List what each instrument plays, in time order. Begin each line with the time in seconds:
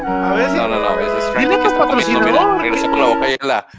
0.00 bassoon F#3, clarinet C#4, oboe A#4, flute F#5
0.35 flute E5
0.68 bassoon G#3, clarinet G#4, oboe B4, flute D#5
1.01 flute E5
1.34 bassoon B3, clarinet D#4, flute F#5
1.99 bassoon E3, clarinet E4, flute G#5
2.65 bassoon C#4, oboe A#4, flute A5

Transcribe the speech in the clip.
A ver si. No, no, no. Ese es Frankie Dile a que tu está comiendo, mira, patrocinador regresó que- con la boca llena.